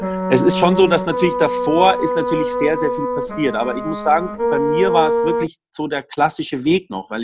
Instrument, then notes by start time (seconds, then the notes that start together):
bassoon
0.00 F#3
1.08 B3
3.29 G#3
4.37 A#3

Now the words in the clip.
es ist schon so, dass natürlich davor ist natürlich sehr, sehr viel passiert. Aber ich muss sagen, bei mir war es wirklich so der klassische Weg noch, weil